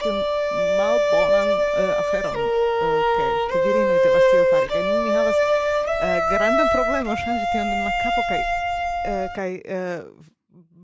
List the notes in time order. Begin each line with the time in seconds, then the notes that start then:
0.00 D5
2.34 A#4
3.50 C5
4.69 D5
5.86 E5
7.04 F5